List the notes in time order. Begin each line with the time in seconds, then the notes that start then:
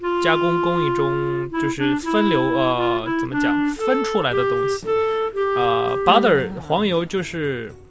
0.00 F4
1.49 E4
1.75 D4
2.02 E4
2.75 F4
3.02 E4
3.29 D4
3.76 A4
4.29 G4
4.84 A4
5.33 G4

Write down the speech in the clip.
加工工艺中，就是分流呃怎么讲分出来的东西。呃，butter、嗯黄油就是